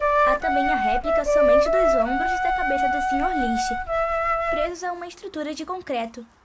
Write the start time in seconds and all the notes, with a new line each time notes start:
0.00 D5
0.40 F#5
1.03 E5
1.24 D5
1.64 E5
2.04 F#5
3.86 E5